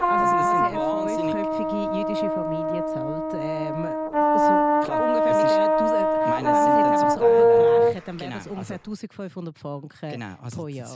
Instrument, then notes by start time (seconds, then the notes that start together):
trombone
0.00 F4
0.71 D#4
4.12 D4
4.88 D#4
6.43 D4
7.18 A#3